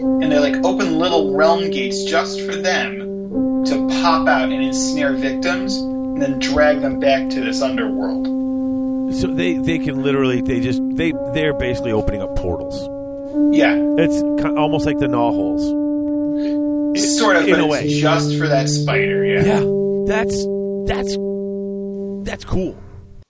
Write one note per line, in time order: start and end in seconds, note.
0.00 1.09 C4
1.09 3.31 G3
3.33 11.11 C4
11.11 13.32 C#4
13.32 17.76 D4
17.80 18.89 D3
18.89 22.23 G3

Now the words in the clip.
and they like open little realm gates just for them to pop out and ensnare victims, and then drag them back to this underworld. so they they can literally they just they they're basically opening up portals. Yeah, It's almost like the gnaw holes. sort of, in but a it's way. just for that spider. Yeah. Yeah, that's that's that's cool.